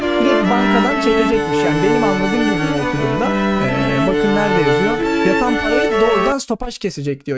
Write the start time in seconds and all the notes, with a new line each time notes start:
0.00 A#3 D4 F4 D5
0.22 A3
0.44 G3 A#4 E5
0.88 A3 C#4 A4
1.33 D3 D4 F#5
2.36 D4
2.57 C#4
2.77 B3 B4
2.96 A3
3.23 G3 E5
3.67 A3 C#4 A4
4.10 D3 D4 F#5
4.97 C#4 E4
5.04 A5
5.44 D4 F#5
5.66 A4 D5
5.90 A3 C#5 E5
6.12 G4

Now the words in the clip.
Direkt bankadan çekecekmiş. Yani benim anladığım bu bunu okuduğumda. Ee, bakın nerede yazıyor. Yatan parayı doğrudan stopaj kesecek diyor.